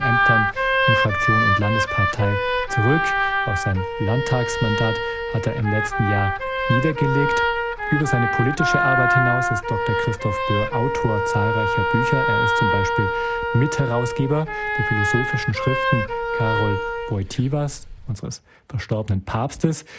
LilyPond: \new Staff \with { instrumentName = "oboe" } { \time 4/4 \tempo 4 = 112 g'4 c''4 d''4 c''8 d''8 | b'4 g'2 ais'4~ | ais'2~ ais'8 gis'8 g'4 | c''4 ais'4. gis'8 g'4 |
f'2 ais'4 c''4 | ais'1~ | ais'2. gis'4~ | gis'4 c''4 ais'2 | }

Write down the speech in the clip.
Ämtern in Fraktion und Landespartei zurück. Auch sein Landtagsmandat hat er im letzten Jahr niedergelegt. Über seine politische Arbeit hinaus ist Dr. Christoph Böhr Autor zahlreicher Bücher. Er ist zum Beispiel Mitherausgeber der philosophischen Schriften Karol Wojtywas, unseres verstorbenen Papstes.